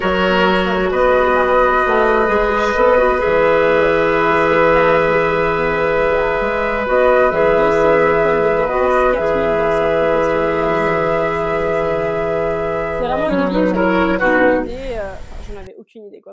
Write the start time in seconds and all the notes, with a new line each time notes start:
0.00 F#3 F#4 A#4 C#5
0.91 B3 B4 D#5
1.86 A3
2.27 G#3 G#4
2.75 B3 A4
2.97 F#4
3.18 G#4 E5
3.25 E3
6.40 G#3
6.86 B3 F#4 D#5
7.30 E3 G#4 E5
8.67 B3 F#4 D#5
9.15 E3 G#4 E5
13.06 D#5
13.26 F#3 C#4 C#5
13.51 D#4 B4
13.73 E4 A#4 C#5
14.18 B2 D#4 F#4 B4